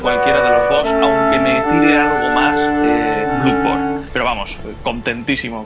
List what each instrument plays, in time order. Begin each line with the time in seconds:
0.00 bassoon B3, clarinet B3, oboe F#4, flute D5
0.81 bassoon A3, clarinet C#4, oboe A4, flute E5
1.62 clarinet D4, bassoon D4, flute F#5
2.40 bassoon D3
3.24 clarinet C#4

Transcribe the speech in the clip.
cualquiera de los dos, aunque me tire algo más, eh, Bloodborne. Pero vamos, contentísimo